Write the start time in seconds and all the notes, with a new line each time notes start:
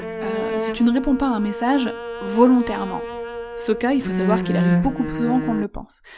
0.00 A3
0.75 A#3
4.04 F#3
4.43 F3
4.85 D#3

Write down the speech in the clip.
euh, si tu ne réponds pas à un message volontairement, ce cas, il faut savoir qu'il arrive beaucoup plus souvent qu'on ne le pense.